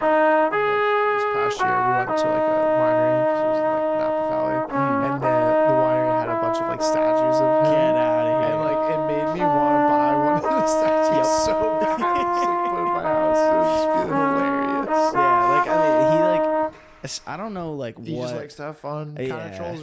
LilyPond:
\new Staff \with { instrumentName = "trombone" } { \time 4/4 \tempo 4 = 115 dis'4 gis'2 fis'4 | dis'1~ | dis'4 cis'4 dis'2 | e'4 dis'2.~ |
dis'2 d'2 | dis'2. f'4~ | f'4 dis'2 cis'4~ | cis'8 dis'8 f'4 dis'2 | }